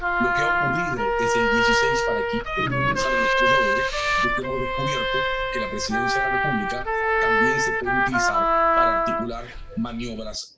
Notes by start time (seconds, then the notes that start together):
0.00 F4
0.96 A#4
2.45 D#5
2.70 C#5
2.94 C5
3.92 D5
4.42 C5
5.89 G4
6.85 A4
7.85 G4
8.12 F4
8.32 E4